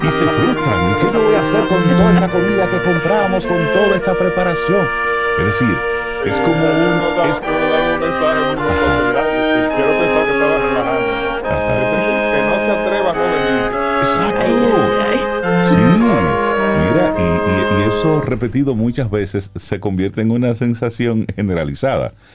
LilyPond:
<<
  \new Staff \with { instrumentName = "oboe" } { \time 4/4 \tempo 4 = 105 dis''4 f''4 c''2 | d''2 c''4 d''4~ | d''2. f''4~ | f''4 g''4 dis''4 f''4 |
g''4 gis''2 g''4 | gis''2. fis''4 | e''4 dis''2 f''8 dis''8 | cis''2 c''2 | }
  \new Staff \with { instrumentName = "clarinet" } { \time 4/4 ais'2. a'4 | ais'2 c''4 ais'4~ | ais'1~ | ais'4 d''4 c''4 ais'4~ |
ais'4 gis'2 ais'4 | c''2. dis''4 | cis''4 c''2. | ais'2 gis'2 | }
  \new Staff \with { instrumentName = "trombone" } { \time 4/4 g'4 f'4 g'4 f'4~ | f'1~ | f'2. d'4~ | d'4 g'2 f'4 |
dis'2 cis'2 | dis'2. gis'4~ | gis'2. a'4 | f'4 dis'2. | }
  \new Staff \with { instrumentName = "cello" } { \time 4/4 dis4. d8 dis4 f4 | ais,4 ais4 a4 ais4~ | ais1~ | ais4 b4 c'4 d'4 |
dis'4 c'4 cis'8 c'8 ais4 | gis2. c'4 | cis'4 gis2 f4 | ais8 gis8 g8 dis8 gis2 | }
>>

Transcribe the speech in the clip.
Y se frustran. ¿Y qué yo voy a hacer con toda esta comida que compramos, con toda esta preparación? Es decir, es como un... Me mandaron, es- me un mensaje muy jocoso de alguien que quiero pensar que estaba relajando, ¿no? Ajá. Que, que no se atreva a no venir. Exacto. Ay, ay, ay. Sí, Claro, mira, y, y- y eso repetido muchas veces se convierte en una sensación generalizada.